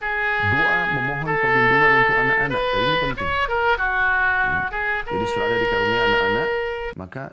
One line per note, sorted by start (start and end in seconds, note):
0.01 1.26 G#4
1.26 2.49 A4
2.49 3.12 B4
3.16 3.48 C#5
3.48 3.77 A#4
3.77 4.71 F#4
4.71 5.02 G#4
5.06 6.93 A#4